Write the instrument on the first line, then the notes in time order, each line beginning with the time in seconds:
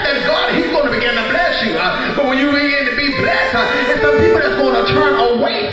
viola
0.03 B4
0.89 C5
1.76 D5
3.11 C5
3.53 B4
3.97 A4
4.42 G4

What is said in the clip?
that, God, He's going to begin to bless you. Uh, but when you begin to be blessed, uh, it's some people that's going to turn away